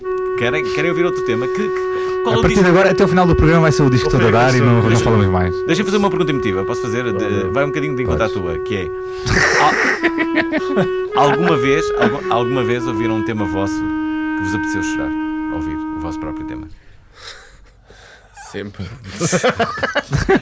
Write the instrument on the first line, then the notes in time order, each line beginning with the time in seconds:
clarinet
0.00 F#4
9.97 E4
10.55 F#4
11.08 G#4
12.19 F#4
12.75 E4
13.33 D#4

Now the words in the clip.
Querem, querem ouvir outro tema? Que, que- qual é A o partir disco? de agora, até o final do programa, vai ser o disco todo a dar e não, não falamos mais. Deixem-me fazer uma pergunta emotiva. Posso fazer? De- vai um bocadinho de encontro à tua, que é. Al- alguma vez, algu- alguma vez ouviram um tema vosso que vos apeteceu chorar? Ouvir o vosso próprio tema? Sempre.